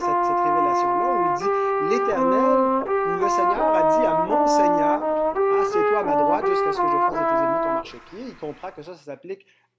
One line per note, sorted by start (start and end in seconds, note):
0.00 1.40 F4
1.40 2.12 G4
2.14 2.85 C4
2.86 3.21 G4
3.21 3.56 F4
3.58 4.28 D#4
4.28 4.99 D4
4.99 5.34 D#4
5.34 5.70 G4
5.70 6.04 G#4
6.04 6.40 D4
6.41 6.76 G4
6.76 7.12 F4
7.13 7.84 E4